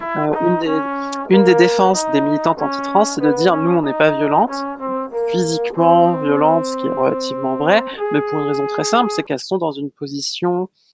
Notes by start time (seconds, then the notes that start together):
0.00 E4
0.34 D#4
0.65 C#4
1.31 A#3
1.93 D#4
2.59 C#4
3.19 B3
3.49 C#4
3.84 D#4
4.47 C#4
4.78 C4
5.10 A#3
5.75 C4
7.97 G#4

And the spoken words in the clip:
euh, une, des, une des défenses des militantes anti-trans, c'est de dire nous, on n'est pas violente, physiquement violente, ce qui est relativement vrai, mais pour une raison très simple, c'est qu'elles sont dans une position